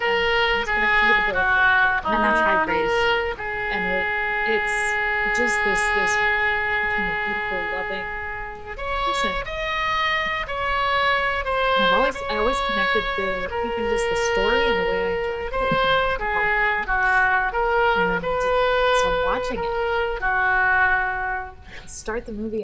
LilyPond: \new Staff \with { instrumentName = "oboe" } { \time 4/4 \tempo 4 = 89 ais'4 gis'4 fis'4 dis'4 | ais'4 gis'2.~ | gis'1~ | gis'4 cis''4 dis''4. cis''8~ |
cis''4 c''4 cis''2 | ais'2. c''4 | gis'4 fis'4 ais'4 b'4~ | b'4 ais'4 fis'2 | }